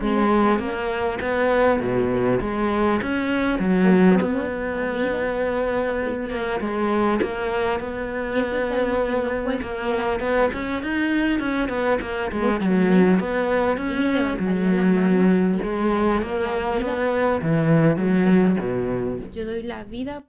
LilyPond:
\new Staff \with { instrumentName = "cello" } { \time 4/4 \tempo 4 = 100 gis4 ais4 b4 b,4 | gis4 cis'4 fis4 b4~ | b2~ b8 ais8 gis4 | ais4 b2. |
ais4 b8 cis'8 dis'4 cis'8 b8 | ais8 gis8 fis4 b4 cis'4 | fis2 gis4 ais4 | b4 e4 fis4 b,4 | }